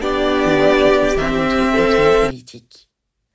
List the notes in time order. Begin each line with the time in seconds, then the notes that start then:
0.00 B3 D4 G4 D5
1.17 C4 E5
1.72 A4